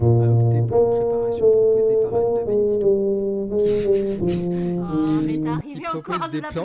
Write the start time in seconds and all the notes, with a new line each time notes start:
0.00 A#2
0.70 A#3
1.40 A3
2.11 A#3
2.46 G#3
2.80 G3
3.50 G#3
3.84 G3
4.21 F3
4.88 D#3